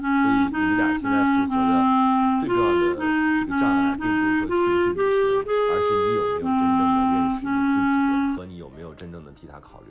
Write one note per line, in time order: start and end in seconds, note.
0.00 0.49 C#4
0.50 0.99 D#4
1.00 1.47 C#4
1.47 2.45 C4
2.46 2.95 F4
2.97 3.46 D#4
3.46 3.96 C#4
3.97 4.47 D#4
4.47 4.94 F4
4.94 5.44 G4
5.45 6.41 G#4
6.41 7.39 C4
7.41 8.38 C#4